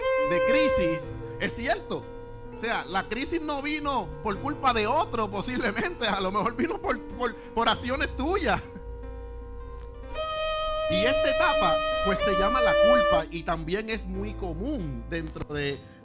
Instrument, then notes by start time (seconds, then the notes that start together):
violin
0.00 C5
1.02 A#4
10.15 D#5
12.19 D5